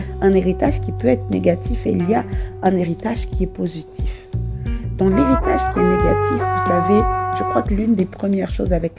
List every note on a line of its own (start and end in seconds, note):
0.00 5.10 F#4
5.10 5.42 E4
5.43 5.74 F#4
5.76 6.39 G#4
6.39 7.67 F#4